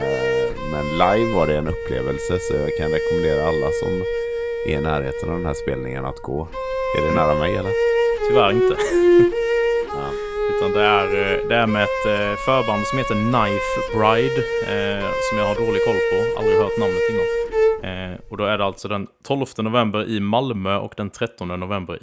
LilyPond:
\new Staff \with { instrumentName = "viola" } { \time 4/4 \tempo 4 = 108 ais'4 c''2 ais'4~ | ais'1~ | ais'2.~ ais'8. c''16~ | c''4.~ c''16 ais'4 gis'8 fis'8 gis'16 |
f'8. ais'4 gis'2~ gis'16~ | gis'4 c''4 cis''2 | c''4 ais'2 c''4 | ais'4. a'8 ais'4. a'8 | }